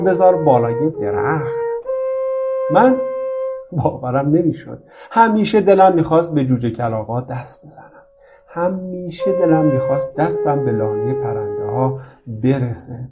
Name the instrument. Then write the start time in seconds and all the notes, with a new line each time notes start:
horn
0.00 A#4
0.93 G#4
1.36 A#4
1.84 C5
3.68 C#5
9.18 C5
10.15 G#4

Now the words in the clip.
بذار بالای درخت. من باورم نمی‌شد. همیشه دلم می‌خواست به جوجه کلاقا دست بزنم. همیشه دلم می‌خواست دستم به لانه پرنده ها برسه